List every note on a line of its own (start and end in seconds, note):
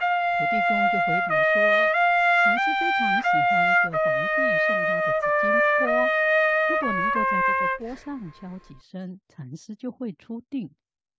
0.00 1.29 F5
1.29 1.93 D#5
1.93 2.56 F5
2.56 3.22 G5
3.23 3.88 F5
3.92 5.21 D#5
5.21 5.86 D5
5.86 6.82 D#5
6.82 7.14 C#5
7.14 7.79 C5